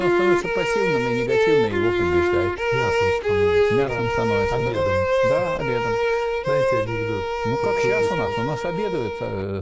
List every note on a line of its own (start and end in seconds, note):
0.00 0.42 F4
0.42 1.27 A#4
1.27 1.70 A4
1.71 2.56 F4
2.56 3.20 A#4
3.23 3.87 G#4
3.88 4.73 A#4
4.73 5.58 C5
5.58 6.43 A#4
6.43 6.86 C5
6.86 9.42 A#4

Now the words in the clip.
он становится пассивным, и негативно его побеждает. Мясом становится. Мясом да. становится, Обедом. Да, да обедом. Знаете анекдот? Ну, как сейчас у нас. У нас обедают э,